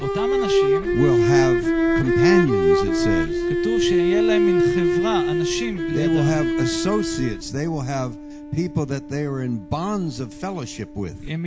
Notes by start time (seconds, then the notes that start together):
0.00 G4
0.84 F4
1.63 E4
2.05 F4
2.47 G4
2.87 E4
3.27 F4
5.76 E4
7.40 D4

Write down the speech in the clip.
אותם אנשים, will have companions, it says. כתוב שיהיה להם מין חברה, אנשים They will לידם. have associates. They will have people that they are in bonds of fellowship with. הם